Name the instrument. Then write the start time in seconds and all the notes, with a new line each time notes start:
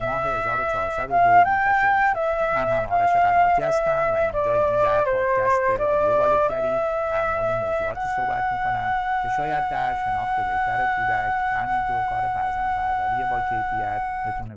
flute
0.00 E5
1.09 F5
1.44 G5
2.14 E5
2.89 F5
3.59 E5
4.32 D5
5.05 C5
5.78 D5
6.49 E5
7.94 F#5